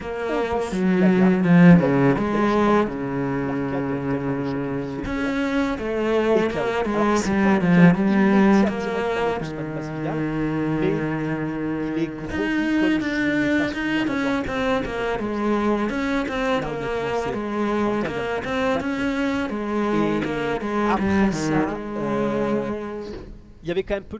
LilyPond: \new Staff \with { instrumentName = "cello" } { \time 4/4 \tempo 4 = 83 ais4 fis4 f8 cis8 gis4 | cis2. cis'4 | a4 ais8 gis8 g8 f8 g4 | ais4 dis2.~ |
dis4 dis'4 d'4 dis'8 cis'8 | c'8 ais8 gis4 cis'8 c'8 ais4 | gis4 ais8 c'8 cis'4 gis4 | ais8 gis8 g8 dis8 gis2 | }